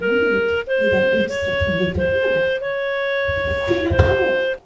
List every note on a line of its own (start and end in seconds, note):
0.01 0.66 A#4
0.67 1.29 C5
1.29 1.94 C#5
1.97 2.61 C5
2.61 3.90 C#5
3.90 4.55 C5